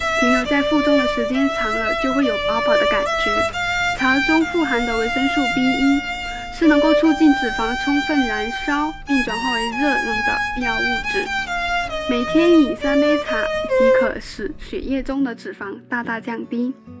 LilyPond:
\new Staff \with { instrumentName = "violin" } { \time 4/4 \tempo 4 = 136 e''4 d''2 e''4~ | e''4 d''2 e''4 | f''4 g''4 f''2~ | f''2. d''4 |
g''1~ | g''8 gis''8 ais''4 gis''2 | g''4 gis''8 g''8 f''4 dis''4~ | dis''4 d''4 dis''4 c''4 | }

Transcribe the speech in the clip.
停留在腹中的时间长了，就会有饱饱的感觉。茶中富含的维生素 B 一，是能够促进脂肪充分燃烧并转化为热能的必要物质。每天饮三杯茶，即可使血液中的脂肪大大降低。